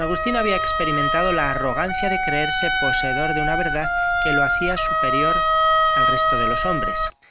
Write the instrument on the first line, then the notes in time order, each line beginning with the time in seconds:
oboe
0.00 D#5
1.87 F#5
3.80 F5
4.75 D#5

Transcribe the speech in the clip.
Agustín había experimentado la arrogancia de creerse poseedor de una verdad que lo hacía superior al resto de los hombres.